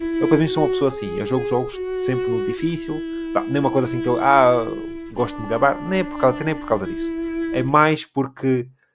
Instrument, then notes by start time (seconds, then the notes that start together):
viola
0.00 E4
0.42 F#4
0.88 G#4
1.73 F#4
2.57 E4
5.15 D4
6.83 E4